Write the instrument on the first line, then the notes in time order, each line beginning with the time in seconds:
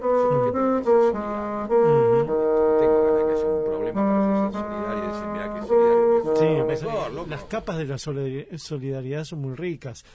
bassoon
0.00 B3
0.52 C4
0.84 A#3
1.12 G#3
1.68 A#3
2.26 D#3
3.93 G3
4.53 G#3
5.67 A#3
6.23 D#3